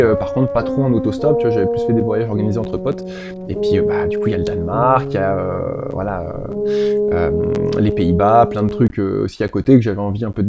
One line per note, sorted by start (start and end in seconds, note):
0.03 0.60 C#4
0.60 1.18 C4
1.18 2.33 A#3
2.33 3.51 F#3
3.53 4.71 G#3
4.72 6.48 C#3
6.48 8.83 G#3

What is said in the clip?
euh, par contre, pas trop en autostop, tu vois, j'avais plus fait des voyages organisés entre potes. Et puis, euh, bah, du coup, il y a le Danemark, il euh, voilà, euh, les Pays-Bas, plein de trucs euh, aussi à côté que j'avais envie un peu de